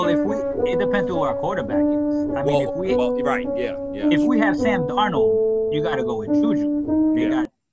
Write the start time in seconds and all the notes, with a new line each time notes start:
0.02 D4
0.27 C#4
0.58 B3
1.11 C#4
1.70 D4
2.28 C#4
2.88 B3
3.44 C#4
4.00 D4
4.59 B3
5.13 A3
6.27 D4
6.87 D#4